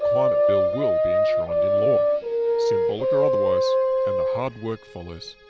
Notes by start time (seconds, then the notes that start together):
0.00 D5
0.72 D#5
1.47 D5
2.22 A#4
2.98 C5